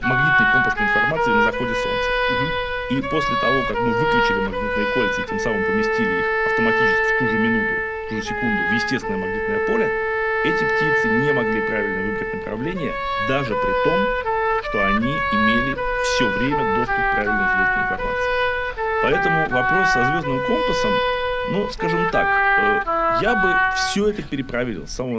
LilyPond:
\new Staff \with { instrumentName = "oboe" } { \time 4/4 \tempo 4 = 80 fis'4 gis'8 ais'8 b'2 | cis''4 ais'4 b'4 a'4~ | a'2. gis'4 | a'1~ |
a'4 cis''4 b'4 a'8 d''8 | cis''4 b'4 a'8 g'8 fis'4 | b'4 a'8 g'8 fis'4 b'4~ | b'4 a'8 g'4 e'8 fis'4 | }